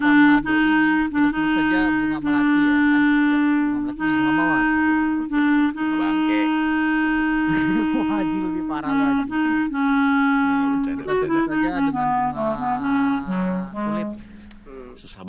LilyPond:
\new Staff \with { instrumentName = "clarinet" } { \time 4/4 \tempo 4 = 136 d'4 dis'4. d'8 dis'4~ | dis'4 d'2.~ | d'4 dis'2. | d'4 dis'2.~ |
dis'1 | cis'4 dis'4 cis'2~ | cis'4 fis'8 e'8 dis'8 cis'8 b4 | a8 b8 cis'4 fis4 gis4 | }